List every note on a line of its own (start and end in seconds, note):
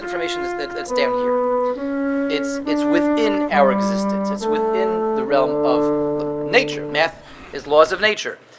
0.00 0.87 F4
0.87 1.74 B3
1.74 2.63 C#4
2.64 3.51 D4
3.51 4.39 G3
4.39 5.26 A3
5.26 7.03 D3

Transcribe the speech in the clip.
information that's, that's down here it's it's within our existence. It's within the realm of nature. Math is laws of nature.